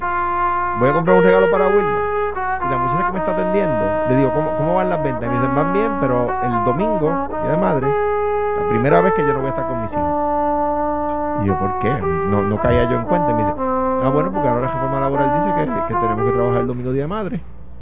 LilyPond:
\new Staff \with { instrumentName = "trombone" } { \time 4/4 \tempo 4 = 115 f'2 ais'4 gis'4~ | gis'8 fis'8 f'4 dis'2~ | dis'2 cis'2 | fis'8 f'8 dis'8 cis'8 dis'4 gis'4~ |
gis'4 a'4 e'4 d'4~ | d'2 fis'4 g'4 | e'4 d'4 c'4. d'8 | e'4 d'4 e'8 f'8 g'4 | }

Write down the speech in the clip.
Voy a comprar un regalo para Wilma. Y la muchacha que me está atendiendo, le digo, ¿cómo, cómo van las ventas? Y me dicen, van bien, pero el domingo, día de madre, la primera vez que yo no voy a estar con mis hijos. Y yo, ¿por qué? No, no caía yo en cuenta. Y me dice, ah, bueno, porque ahora la reforma laboral dice que, que tenemos que trabajar el domingo día de madre.